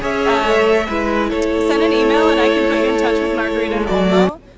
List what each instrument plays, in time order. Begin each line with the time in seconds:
0.00 cello C#4, viola G#4, violin C#5 E5
0.43 cello A3, viola A4
0.88 cello G#3, viola E4, violin B4
1.29 cello A3, violin A4 C#5
3.66 cello G#3
3.86 cello F#3, viola F#4, violin D5